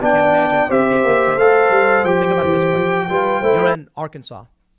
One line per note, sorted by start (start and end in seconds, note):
0.00 0.68 B3
0.00 0.69 D4
0.00 0.68 D5
0.00 0.70 G5
0.68 1.03 C4
0.68 1.37 G4
0.68 3.06 C5
0.68 1.38 E5
1.03 1.36 A#3
1.36 1.70 A3
1.36 2.06 A4
1.36 2.04 F5
1.70 2.04 G3
2.04 2.38 F3
2.04 3.08 G4
2.04 3.74 G5
2.44 2.75 E3
2.75 3.09 F3
3.09 3.41 G3
3.09 3.43 F4
3.09 3.40 B4
3.40 3.75 A3
3.40 3.75 E4
3.40 3.74 C5